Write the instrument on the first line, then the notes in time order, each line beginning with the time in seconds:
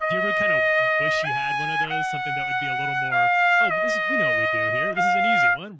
trumpet
0.00 D#5
1.23 G#5
1.89 F#5
3.11 F5
3.69 D#5
4.95 F5